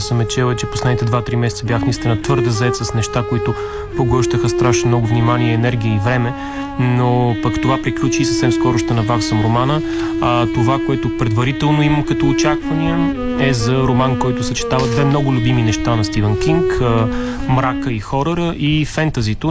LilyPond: \new Staff \with { instrumentName = "viola" } { \time 4/4 \tempo 4 = 107 gis'2. cis'8 dis'8 | f'8 g'8 gis'2 f'4~ | f'4 dis'4 cis'2~ | cis'4 dis'4 e'2 |
dis'4 e'2.~ | e'8 dis'4 e'4 cis'4 b8~ | b16 ais16 b4. ais4 dis'4~ | dis'4 fis'4 b4 cis'4 | }